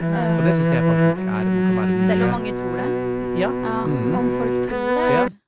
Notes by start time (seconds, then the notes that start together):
0.00 E3
1.16 F#3
2.34 B2
4.70 B3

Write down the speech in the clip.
Ja. Og det syns jeg faktisk er Man kan være mye Selv om mange tror det. Ja. Ja, mm. Om folk tror det, Ja. eller?